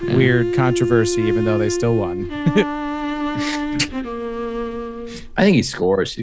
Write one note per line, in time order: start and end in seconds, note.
0.00 2.29 F4
2.29 3.88 D4
3.92 4.04 C4
4.04 5.19 A#3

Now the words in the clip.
yeah. weird controversy, even though they still won? I think he scores. He